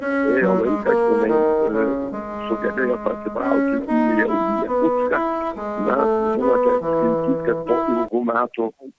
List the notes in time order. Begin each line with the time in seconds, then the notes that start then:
0.00 C#4
0.40 F#3
0.64 G#3
0.84 A#3
1.27 D#3
1.72 C#3
2.11 G#3
3.38 C#4
3.87 D#4
4.27 E4
4.67 B3
5.12 E4
5.55 G#3
5.95 A3
6.39 B3
6.80 E3
7.65 E4